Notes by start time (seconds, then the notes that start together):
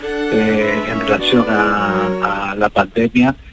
0.00 D4 A4 F#5
0.58 G#3 B4 E5
0.89 A#3 C#4 C#5
1.17 B3 D4 F#4 D5
1.46 E4 G#4
1.76 F#3 F#4 A#4 C#5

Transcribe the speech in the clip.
eh, en relación a, a la pandemia